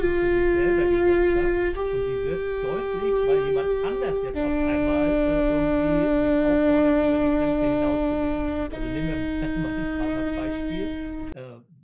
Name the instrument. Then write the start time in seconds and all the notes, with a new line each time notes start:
viola
0.00 F4
1.74 G4
4.34 D4
8.71 D#4